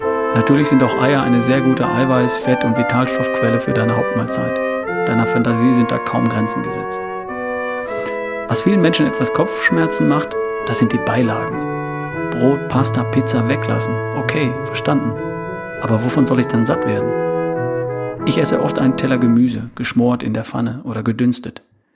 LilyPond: <<
  \new Staff \with { instrumentName = "trumpet" } { \time 4/4 \tempo 4 = 99 a'4 c''4 g''4 a''4 | g''8 f''8 dis''4 d''4 dis''4 | f''4 cis''2. | d''4 e''4 cis''2 |
b'4 cis''4 d''8 cis''8 b'4~ | b'4 cis''2.~ | cis''4 b'2 a'4 | gis'4 fis'8 gis'8 e'2 | }
  \new Staff \with { instrumentName = "horn" } { \time 4/4 e'4 a'4 c''2 | d''4 c''4 b'4 c''4 | a'4 ais'2. | b'2 a'2 |
b'4 a'2. | gis'4 a'2.~ | a'2 gis'4. fis'8~ | fis'8 e'4 dis'8 b2 | }
  \new Staff \with { instrumentName = "trombone" } { \time 4/4 c'4 e'4 g'4 f'8 e'8 | d'4 g'2. | a'4 f'2 fis'4~ | fis'4 e'2.~ |
e'2 d'8 e'8 fis'4 | e'1~ | e'2.~ e'8 b8~ | b2 gis2 | }
  \new Staff \with { instrumentName = "tuba" } { \time 4/4 a4. g8 f8 e8 f8 a8 | b4 c'4 g4 c'4 | f4 ais2 fis4 | b4 gis4 a2 |
gis4 a8 gis8 fis8 e8 d4 | e4 a,2~ a,8 b,8 | cis8 d8 e8 fis8 gis8 e8 cis8 dis8 | e4 b,4 e2 | }
>>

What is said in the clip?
Natürlich sind auch Eier eine sehr gute Eiweiß-, Fett- und Vitalstoffquelle für deine Hauptmahlzeit. Deiner Fantasie sind da kaum Grenzen gesetzt. Was vielen Menschen etwas Kopfschmerzen macht, das sind die Beilagen. Brot, Pasta, Pizza weglassen. Okay, verstanden. Aber wovon soll ich dann satt werden? Ich esse oft einen Teller Gemüse, geschmort in der Pfanne oder gedünstet.